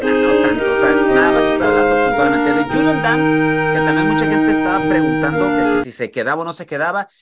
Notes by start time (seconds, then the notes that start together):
0.00 C4 D#4 G#4 C5
0.28 D4
0.55 D#4 G4 A#4
0.81 D4
1.05 C4 D#5
1.32 A#3
1.60 G#3 C5 F5
2.11 A#3 D4 A#4
2.66 D#3 D#4 G5
4.26 D#4
4.80 D#3
5.31 A#3 D4 F5
5.63 G#4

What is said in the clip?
No, no tanto. O sea, nada más estoy hablando puntualmente de Jordan Dam, que también mucha gente estaba preguntando que, que si se quedaba o no se quedaba,